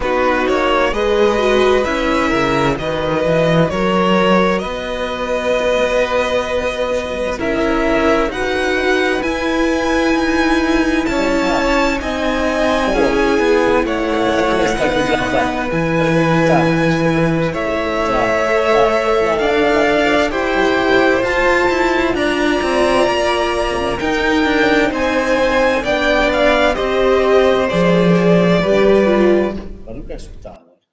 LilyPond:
<<
  \new Staff \with { instrumentName = "violin" } { \time 4/4 \tempo 4 = 65 b'8 cis''8 dis''4 e''4 dis''4 | cis''4 dis''2. | e''4 fis''4 gis''2 | a''4 gis''2 fis''4~ |
fis''4 gis''2 e''4~ | e''4 f''4 g''4 a''4 | ais''2 g''4 gis''4 | g''8 f''8 dis''4 d''2 | }
  \new Staff \with { instrumentName = "violin" } { \time 4/4 fis'4 b'4. ais'8 b'4 | ais'4 b'2. | ais'4 b'2. | cis''4 dis''4 gis'4 cis''4 |
b'2. cis''4~ | cis''4 d''4 c''2 | d''2 ais'4 c''4 | d''4 c''2 b'4 | }
  \new Staff \with { instrumentName = "viola" } { \time 4/4 dis'4 gis'8 fis'8 e'4 fis'4~ | fis'1 | e'4 fis'4 e'2~ | e'4 dis'4 e'2 |
dis'4 e'2. | a'2 g'4 f'4~ | f'2 dis'2 | d'4 g'4 gis'4 g'8 f'8 | }
  \new Staff \with { instrumentName = "cello" } { \time 4/4 b8 ais8 gis4 cis'8 cis8 dis8 e8 | fis4 b2. | cis'4 dis'4 e'4 dis'4 | cis'4 c'4 cis'8 b8 a4 |
b4 e2 a4~ | a4 d'4 e'4 f'8 e'8 | d'8 c'8 ais4 dis'8 d'8 c'4 | b4 c'4 f4 g4 | }
>>